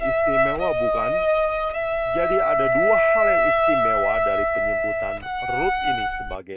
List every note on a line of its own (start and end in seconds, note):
0.00 0.58 E5
0.59 1.73 D#5
1.73 5.19 E5
5.21 6.35 F#5